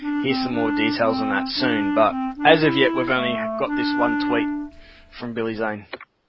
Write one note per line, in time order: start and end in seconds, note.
0.00 0.25 D4
0.25 0.51 C4
0.51 0.98 D4
0.98 1.50 C4
1.56 2.07 D4
2.07 2.33 C4
2.36 2.60 D4
2.60 3.12 E4
3.12 3.65 A3
3.65 4.69 D4